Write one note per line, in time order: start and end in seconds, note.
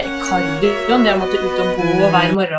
0.00 1.18 A#3
0.00 0.58 C#4
0.00 1.17 C#5
0.00 0.61 F#5
0.58 1.75 F#4
0.58 1.19 E5
1.17 1.77 B3
1.17 2.34 B4
1.17 1.77 D#5
1.78 2.35 E3
1.78 2.08 E4
1.78 2.35 G#5
2.09 2.35 D#4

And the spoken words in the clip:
kardioen, det å måtte ut og gå hver morgen